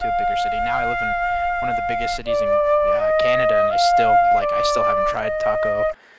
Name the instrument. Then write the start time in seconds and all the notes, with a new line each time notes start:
flute
0.00 F5
2.25 D5
2.98 D#5
3.70 F5
4.40 D5
5.19 D#5